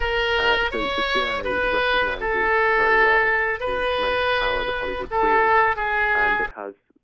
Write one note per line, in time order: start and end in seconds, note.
0.00 0.71 A#4
0.71 1.43 C#5
1.44 2.17 B4
2.20 3.59 A4
3.59 5.04 B4
5.11 5.75 A4
5.75 6.48 G#4